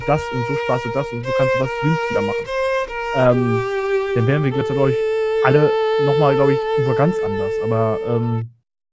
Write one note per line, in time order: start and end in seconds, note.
0.00 1.23 A#4
1.23 1.62 C5
1.62 2.45 A#4
2.46 2.87 C5
2.87 3.29 A#4
3.31 4.51 G4
4.51 8.41 A4